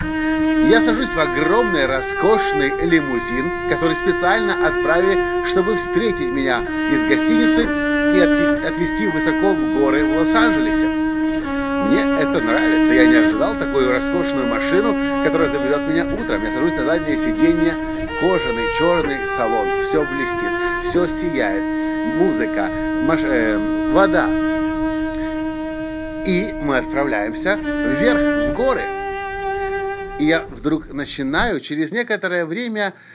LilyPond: \new Staff \with { instrumentName = "cello" } { \time 4/4 \tempo 4 = 63 dis'4 f'4 g'4 f'4~ | f'2. dis'4 | d'4 dis'2. | cis'4 dis'4 cis'2~ |
cis'4 dis'2 ais'4 | g'4 f'4 dis'2~ | dis'1~ | dis'4 d'4 g'2 | }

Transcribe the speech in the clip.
я сажусь в огромный роскошный лимузин, который специально отправили, чтобы встретить меня из гостиницы и отвезти высоко в горы в Лос-Анджелесе. Мне это нравится. Я не ожидал такую роскошную машину, которая заберет меня утром. Я сажусь на заднее сиденье, кожаный черный салон. Все блестит, все сияет. Музыка, маш... э, вода. И мы отправляемся вверх, в горы. И я вдруг начинаю через некоторое время